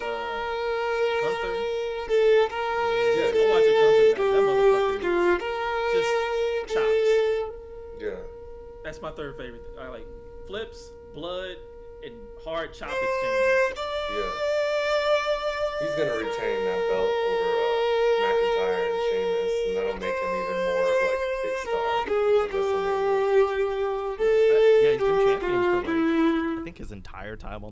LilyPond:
\new Staff \with { instrumentName = "violin" } { \time 4/4 \tempo 4 = 72 ais'2~ ais'8 a'8 ais'4 | a'4 g'4 f'8 ais'4. | a'4 ais'2.~ | ais'2.~ ais'8 c''8~ |
c''8 d''2. ais'8~ | ais'1 | c''2 ais'8 gis'8 g'4~ | g'4 a'4 g'8 f'8 e'4 | }